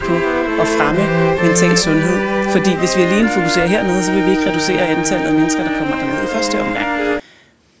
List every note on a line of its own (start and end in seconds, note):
0.00 0.23 C4
0.00 0.92 E4
0.00 0.46 G4
0.00 1.36 C5
0.23 0.45 B3
0.45 0.90 A3
0.45 0.72 A4
0.72 0.93 B4
0.90 1.36 E3
0.90 1.36 G4
0.90 1.84 C5
1.36 1.82 F3
1.36 1.81 A4
1.36 2.74 D5
1.81 2.73 G3
1.81 3.19 G4
1.81 2.76 B4
2.74 2.97 C4
2.74 3.22 C5
2.74 3.23 D#5
2.99 3.68 D4
3.22 3.66 F4
3.22 5.84 A#4
3.22 3.67 F5
3.66 6.75 D#4
3.66 4.46 D#4
3.66 6.28 G5
4.46 5.37 D#3
5.38 5.61 D#4
5.61 5.82 D4
5.82 6.05 C4
5.82 6.76 C5
6.11 6.30 A#3
6.28 6.76 G#3
6.28 7.19 F5
6.75 7.20 A#3
6.75 7.20 D4
6.75 6.97 A#4
6.97 7.20 G#4